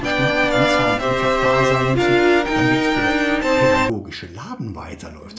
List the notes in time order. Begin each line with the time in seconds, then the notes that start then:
0.00 B3 D4 D5 G5
0.50 F5
0.98 C4 G4 C5 E5
1.93 D4 F4 A#4 F5
2.44 D#4 G5
2.93 D4
3.41 C4 C5 A5